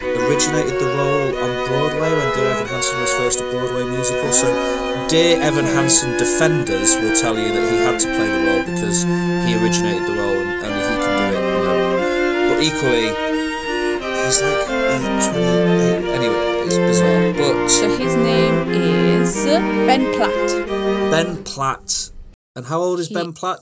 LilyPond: <<
  \new Staff \with { instrumentName = "violin" } { \time 4/4 \tempo 4 = 90 b'4 cis''4 dis''4 e''4 | fis''4 dis''2. | gis''2 g''4 f''4 | g''4 a''2. |
g''8 f''8 dis''4 f''4 g''8 dis''8 | ais''4 g''4 f''8 dis''8 d''8 dis''8 | d''4 c''4 ais'4 c''4 | gis'4 ais'4 c''4 dis''4 | }
  \new Staff \with { instrumentName = "violin" } { \time 4/4 fis'2 b'2 | cis''4 b'2.~ | b'2 c''2~ | c''1 |
d''4 c''4. ais'4.~ | ais'4 dis''8 d''8 c''8 ais'8 a'4 | ais'4 a'4 f'4 g'4 | f'4 dis'4. f'8 g'4 | }
  \new Staff \with { instrumentName = "viola" } { \time 4/4 dis'4 fis'2 gis'4 | fis'1 | e'4 f'4 e'4 f'4 | e'4 f'2. |
d'4 g'4 f'4 dis'4~ | dis'8 f'8 g'4 c'4 f'4~ | f'4. dis'8 d'4 c'4~ | c'4 ais4 gis4 ais4 | }
  \new Staff \with { instrumentName = "cello" } { \time 4/4 b4 ais4 b4 ais8 gis8 | ais4 b2. | e'4 d'4 c'8 ais8 a4 | c'4 f2 f'4 |
b4 c'4 d'4 dis'4~ | dis'8 d'8 c'8 ais8 a8 g8 f4 | ais4 f4 ais,4 e4 | f4 g4 gis4 g4 | }
>>